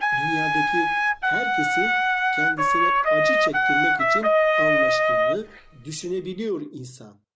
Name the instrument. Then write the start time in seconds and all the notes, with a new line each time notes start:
trumpet
0.00 G#5
1.21 F#5
2.57 C#5
3.04 D#5
3.52 F#5
3.98 E5
4.23 D#5